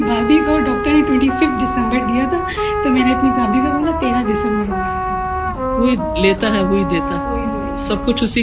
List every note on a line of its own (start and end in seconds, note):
0.00 1.27 G#4
1.27 2.55 F#4
2.56 2.97 G#4
2.97 3.82 F#4
3.82 4.01 E4
4.01 4.23 F#4
4.23 4.66 G#4
4.70 5.55 F#4
5.55 5.96 C4
5.96 6.38 D#4
6.38 8.29 C#4